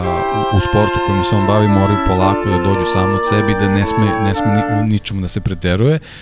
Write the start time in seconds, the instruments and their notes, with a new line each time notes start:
0.00 bassoon E4, clarinet G4, oboe C5, flute G5
0.55 bassoon F4, clarinet F4, flute A5
1.37 bassoon E4
1.65 bassoon D4, clarinet E4, oboe E5
1.88 bassoon C#4
2.15 bassoon D4, clarinet F4, oboe A4
2.44 bassoon C4
2.73 bassoon A#3, oboe D5
3.24 clarinet E4, flute G5
3.54 clarinet D4
3.79 bassoon A3, clarinet E4, oboe C#5, flute A5
4.06 flute G5
4.32 clarinet D4, bassoon D4, oboe A4, flute F5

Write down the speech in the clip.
u, u sportu kojim se on bavi moraju polako da dođu samo od sebe i da ne sme, ne sme ni, u ničemu da se preteruje